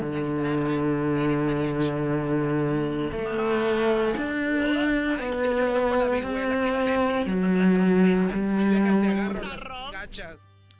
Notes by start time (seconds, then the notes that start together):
0.00 D3
3.11 A3
4.17 D4
5.19 B3
6.22 C4
7.26 F#3
8.31 G3